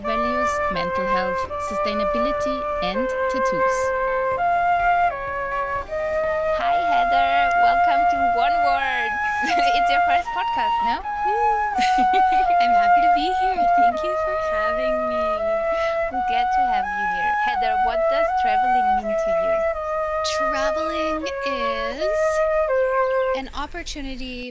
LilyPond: \new Staff \with { instrumentName = "flute" } { \time 4/4 \tempo 4 = 82 d''4 c''4 d''2 | c''2 f''4 cis''4 | dis''4 f''2. | gis''4 f''4 ais''4 gis''4 |
fis''4 f''4 fis''8 f''8 dis''4~ | dis''4 e''4 fis''4 gis''4 | fis''8 e''8 fis''4 e''4 dis''4~ | dis''4 cis''4 dis''4 c''4 | }